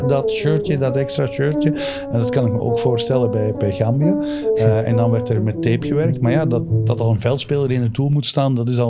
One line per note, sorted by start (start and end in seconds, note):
0.00 0.20 B3
0.20 0.39 A3
0.39 0.62 G#3
0.65 0.84 F#3
0.84 1.51 C#4
1.52 1.74 D4
1.75 2.19 C#4
2.19 2.64 B3
2.67 3.10 A#3
3.10 3.54 B3
3.54 3.99 C#4
4.01 4.42 D4
4.42 4.87 A3
4.89 5.34 B3
5.34 5.54 F#3
5.54 5.76 E3
5.81 6.02 D3
6.02 6.23 B2
6.23 6.67 E3
6.68 7.13 A2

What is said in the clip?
dat shirtje, dat extra shirtje. En dat kan ik me ook voorstellen bij, bij Gambia. Eh, en dan werd er met tape gewerkt. Maar ja, dat, dat al een veldspeler in het doel moet staan, dat is al